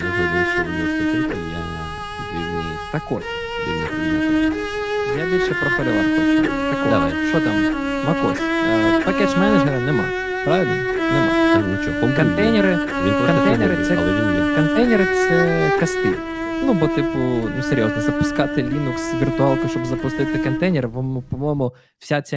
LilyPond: \new Staff \with { instrumentName = "cello" } { \time 4/4 \tempo 4 = 93 f'4 dis'4 gis'2~ | gis'4 ais'4 dis'4 gis'4 | fis'8 f'8 dis'4 cis'4 dis'4 | cis'4 e'4 cis'4 fis'4~ |
fis'4 e'4 d'2 | cis'4 d'2 fis'4 | g'8 fis'8 e'2 d'4~ | d'4 e'2 dis'4 | }